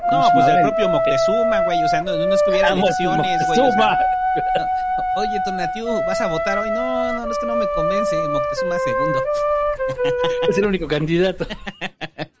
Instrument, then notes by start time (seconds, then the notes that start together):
flute
0.00 F5
0.66 E5
1.69 F5
2.04 D5
2.73 F#5
5.83 E5
7.22 D5
8.56 C5
9.24 D5
9.78 C5
9.96 B4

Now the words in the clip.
¿cómo No, pues del propio Moctezuma, güey. O sea, no, no es que hubiera Ah, elecciones, güey. o sea, no, Oye, Tonatiu, ¿vas a votar hoy? No, no, no es que no me convence. Moctezuma segundo. Es el único candidato.